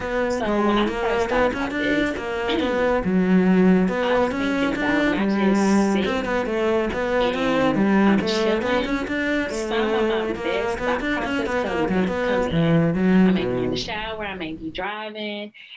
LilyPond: \new Staff \with { instrumentName = "cello" } { \time 4/4 \tempo 4 = 139 b4 gis4 ais4 b8 cis'8 | d'4 ais4 b4 fis4~ | fis4 b4 cis'4 d'4 | g2 c'8 b8 a4 |
b4 c'4 g4 a4 | b8 cis'8 d'4 a2 | ais4 b8 d'8 cis'8 b8 ais8 fis8 | b4 e4 fis4 b,4 | }